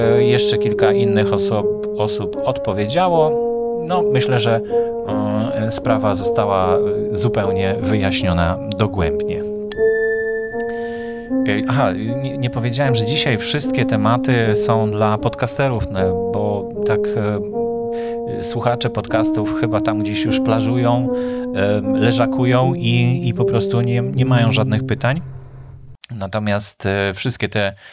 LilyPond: \new Staff \with { instrumentName = "tuba" } { \time 4/4 \tempo 4 = 77 gis4 g4 gis4 cis'4 | ais4 gis4 ais8 c'8 cis'8 c'8 | ais8 gis4 ais8 c'8 cis'4 gis8~ | gis8 a4 ais4 c'4 cis'8~ |
cis'8 ais4 c'4 gis4 cis'8~ | cis'8 ais4 gis4 ais4.~ | ais8 dis'4. c'4 b4 | c'4 f4 g4 c4 | }